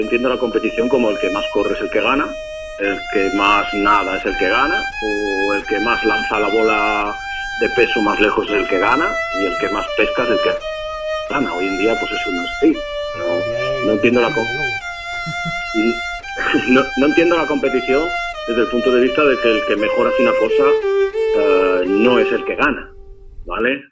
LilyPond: \new Staff \with { instrumentName = "violin" } { \time 4/4 \tempo 4 = 85 dis''1 | f''2 g''4 gis''4 | g''4 f''4 g''2 | e''2 d''4 dis''4 |
f''2 d''2 | g''4 f''2 g''4~ | g''4 f''4 dis''4 d''4 | c''4 a'8 g'8 a'4 g'4 | }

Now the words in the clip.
entiendo la competición como el que más corre es el que gana, el que más nada es el que gana, o el que más lanza la bola de peso más lejos es el que gana, y el que más pesca es el que gana. Hoy en día, pues eso no es así. No, entiendo la no, entiendo la competición desde el punto de vista de que el que mejor hace una cosa eh, no es el que gana. ¿Vale?